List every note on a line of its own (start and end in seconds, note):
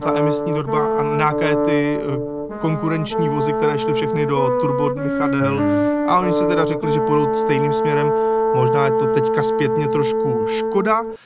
0.00 0.59 D3
0.66 1.26 A3
1.26 2.48 D3
2.48 3.09 G#3
3.09 4.32 A3
4.32 4.94 B3
4.94 5.55 C#4
5.55 6.17 D4
6.20 6.80 D3
6.80 11.13 A3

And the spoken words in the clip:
ta emisní dorba a nějaké ty konkurenční vozy, které šly všechny do turbo Michadel hmm. a oni si teda řekli, že půjdou stejným směrem. Možná je to teďka zpětně trošku škoda,